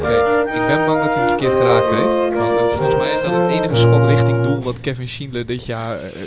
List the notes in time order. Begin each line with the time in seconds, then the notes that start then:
0.00 A#3 A#4 D5 F5
0.24 D4
0.44 D#4 A#4 G5
0.51 D#4
0.92 F5
1.16 D4 F4
1.40 C4 G4 C5 D#5
1.62 A#3
1.85 A3 F4
2.32 A#3 A#4 D5
2.76 D#3 G4 C5
3.01 D#4
3.25 F3 F4 A4
3.49 D#4
3.69 A#2 C#4 F4 A#4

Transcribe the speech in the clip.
oké. eh. Ik ben bang dat hij hem verkeerd geraakt heeft. Want volgens mij is dat het enige schot richting doel wat Kevin Schindler dit jaar